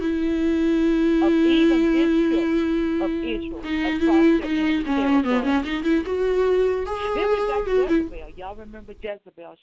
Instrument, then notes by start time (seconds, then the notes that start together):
viola
0.00 E4
3.64 D#4
4.00 E4
4.43 D#4
4.86 C#4
5.23 B3
5.43 C#4
5.64 D#4
5.83 E4
6.05 F#4
6.86 G#4
7.66 F#4
7.88 E4